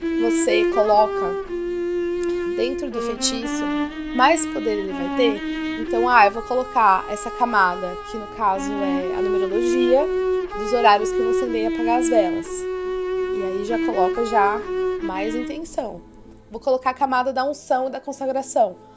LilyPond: \new Staff \with { instrumentName = "viola" } { \time 4/4 \tempo 4 = 123 e'4 f'8 g'16 gis'16 g'4 f'4~ | f'2 ais8 c'8 d'4 | dis'2 cis'4 dis'4 | f'8 g'8 gis'2.~ |
gis'4. cis'4 fis'4 f'8~ | f'8 fis'4 gis'4 fis'4 e'8~ | e'4. fis'2~ fis'8 | e'8 fis'8 gis'4 fis'8. e'16 dis'4 | }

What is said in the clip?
você coloca dentro do feitiço, mais poder ele vai ter. Então, ah, eu vou colocar essa camada, que no caso é a numerologia, dos horários que eu vou acender e apagar as velas. E aí já coloca já mais intenção. Vou colocar a camada da unção e da consagração,